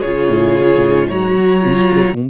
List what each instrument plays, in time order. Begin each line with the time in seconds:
0.00 cello C#3, viola F4, violin G#4 C#5
1.08 cello F#3, viola F#4, violin C#5 A#5
1.60 viola F4